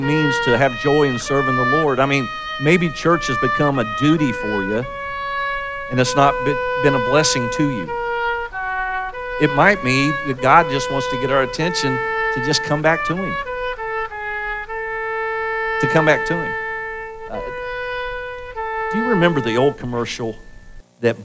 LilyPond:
\new Staff \with { instrumentName = "oboe" } { \time 4/4 \tempo 4 = 97 ais'4 dis''4 d''4 dis''4~ | dis''4 d''4 dis''8. b'4 cis''16~ | cis''4.~ cis''16 b'2~ b'16~ | b'8. ais'4 fis'4 b'4 cis''16~ |
cis''8. b'2 a'4~ a'16~ | a'8. d''8 cis''8 b'8 a'8 gis'4 a'16~ | a'1 | b'2 a'2 | }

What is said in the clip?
means to have joy in serving the Lord. I mean, maybe church has become a duty for you and it's not been a blessing to you. It might be that God just wants to get our attention to to just come back to Him. To come back to Him. Uh, do you remember the old commercial that